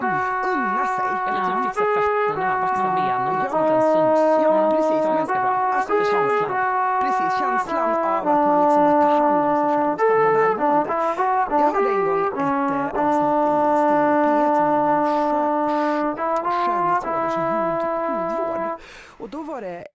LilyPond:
\new Staff \with { instrumentName = "trombone" } { \time 4/4 \tempo 4 = 102 fis'2. gis'4 | fis'2 dis'2~ | dis'4 fis'4 gis'4 fis'4~ | fis'4 e'4 d'2~ |
d'4 a'4 d'8 e'8 fis'8 d'8 | g'4 cis'4 d'2~ | d'2.~ d'8 e'8 | f'4 e'2. | }